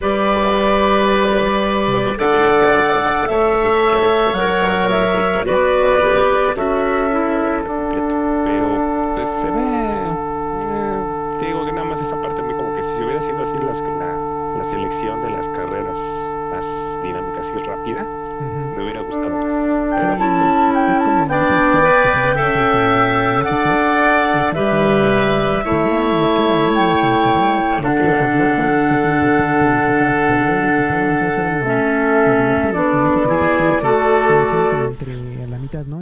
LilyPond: <<
  \new Staff \with { instrumentName = "flute" } { \time 4/4 \tempo 4 = 55 d''2 fis''4 e''4 | fis''8 e''8 d''4 e''4 fis''4~ | fis''1~ | fis''1~ |
fis''2~ fis''16 g''16 a''8 g''16 a''16 g''8~ | g''4. fis''4 e''4.~ | e''8 g''4 fis''2~ fis''8~ | fis''4 e''4 d''2 | }
  \new Staff \with { instrumentName = "oboe" } { \time 4/4 b'2 d''4 cis''4~ | cis''4 b'4 a'2~ | a'1~ | a'1~ |
a'2.~ a'8 d''8~ | d''8 e''4 d''4 b'4 cis''8~ | cis''4. a'2~ a'8~ | a'2~ a'8 gis'8 a'4 | }
  \new Staff \with { instrumentName = "clarinet" } { \time 4/4 g'2 a'2 | ais'4 fis'8 g'8 fis'8 e'8 d'4~ | d'1~ | d'1~ |
d'2~ d'8 e'4 d'8 | b'8 a'2 g'4 e'8~ | e'4. d'2~ d'8~ | d'4 cis'4 d'8 e'8 fis'4 | }
  \new Staff \with { instrumentName = "bassoon" } { \time 4/4 g2 d4 a4 | fis4 b4 cis'4 d'4~ | d'4 d2.~ | d1~ |
d4. d'4 cis'4 b8~ | b8 cis'4 d'4 g4 a8~ | a4. d2~ d8~ | d4 a4 b4 a4 | }
>>